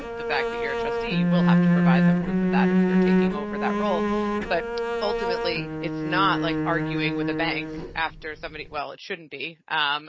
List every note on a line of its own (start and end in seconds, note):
0.00 1.11 A#3
1.11 2.22 F3
2.26 3.30 F#3
3.30 4.41 G#3
4.44 5.55 A#3
5.56 7.78 D#3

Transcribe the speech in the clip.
the fact that you're a trustee, you will have to provide them proof of that if you're taking over that role. But ultimately it's not like arguing with a bank after somebody well it shouldn't be um,